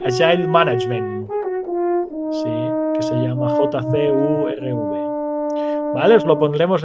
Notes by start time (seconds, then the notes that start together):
0.00 F#4
1.28 G#4
1.43 F#4
1.66 F4
2.10 D#4
3.34 D4
3.73 D#4
4.59 D4